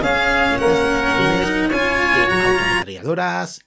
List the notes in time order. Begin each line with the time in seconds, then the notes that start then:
0.00 C#4 G#4 F5
0.57 A#3 A#4 F#5
1.16 F#3
1.43 D#4
1.69 C#4 F4 C#5 G#5
2.27 F#3 F#4 A#5
2.55 F4